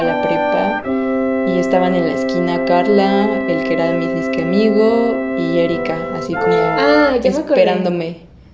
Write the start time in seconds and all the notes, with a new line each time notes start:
0.00 B3 D5 G5
0.07 D4
0.83 C4 G4 C5 E5
5.71 B3
6.32 A3 A4 F5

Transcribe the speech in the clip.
a la prepa y estaban en la esquina Carla, el que era mi disque amigo y Erika, así como ah, esperándome.